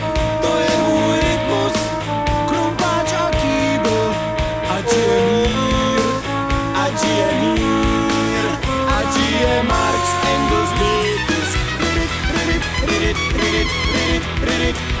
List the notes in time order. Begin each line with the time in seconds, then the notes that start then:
0.00 D#4
2.05 D4
2.78 D#4
4.83 A#3
5.53 C4
6.23 C#4
6.92 D#4
7.58 C#4
8.65 C4
8.98 C#4
9.31 D#4
9.69 F4